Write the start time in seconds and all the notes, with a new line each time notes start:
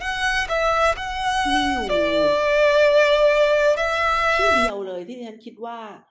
0.00 F#5
0.48 E5
0.96 F#5
1.89 D5
3.76 E5